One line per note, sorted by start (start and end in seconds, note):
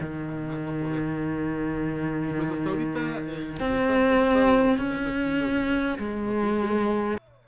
0.00 3.59 D#3
3.59 4.78 C4
4.78 5.98 C#4
5.98 7.18 G#3